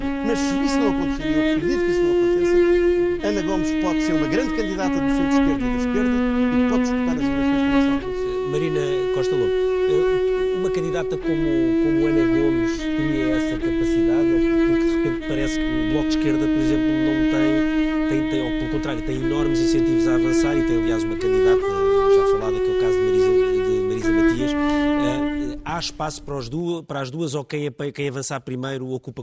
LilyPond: \new Staff \with { instrumentName = "viola" } { \time 4/4 \tempo 4 = 75 cis'4. dis'8 f'2 | dis'2 cis'4 b4~ | b4 cis'4 fis'2~ | fis'2 e'2 |
dis'4 e'2 dis'4~ | dis'1 | e'2~ e'8 fis'8 g'4 | fis'2 e'8 d'4. | }